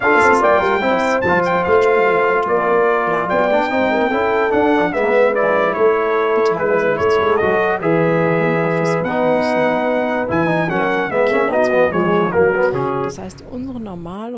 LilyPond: <<
  \new Staff \with { instrumentName = "trumpet" } { \time 4/4 \tempo 4 = 146 f''4 g''2 a''8 g''8 | f''2 d''2 | g''2. fis''4 | e''4 d''4 cis''2 |
b'4 cis''4 dis''4 e''4~ | e''2 fis''2~ | fis''4 gis''4 fis''4 e''4 | dis''4 cis''4 ais'4 gis'4 | }
  \new Staff \with { instrumentName = "horn" } { \time 4/4 a'4 d''8 ais'8 c''2~ | c''2 ais'2 | d''4 c''8 ais'8 a'2 | b'2 a'2 |
b'4 a'2 b'4~ | b'1~ | b'2 ais'4 gis'4 | fis'4 gis'4 fis'2 | }
  \new Staff \with { instrumentName = "trombone" } { \time 4/4 f'2 e'4 f'4~ | f'1~ | f'8 d'8 dis'4 e'4 d'4 | b4 e'2.~ |
e'2 fis'4 gis'4~ | gis'2 dis'2~ | dis'4 e'8 dis'8 cis'4 b8 cis'8 | dis'8 b8 gis4 ais8 b8 cis'4 | }
  \new Staff \with { instrumentName = "tuba" } { \time 4/4 d'8 c'8 ais8 g8 c'4 f4 | a2 ais2 | b4 c'4 cis'4 d'4 | gis2 a2 |
gis4 a8 gis8 fis4 e4~ | e2 b2~ | b4 e4 fis4 gis8 ais8 | b4 f4 fis4 cis4 | }
>>